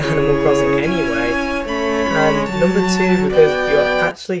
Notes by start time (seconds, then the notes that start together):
0.00 C#3 E4 G#4 C#5
0.82 C#4 C#5 G#5
1.65 A3 C#4 B5
2.08 G#3
2.45 F#3 F#4 A5
3.29 B3 D5 G5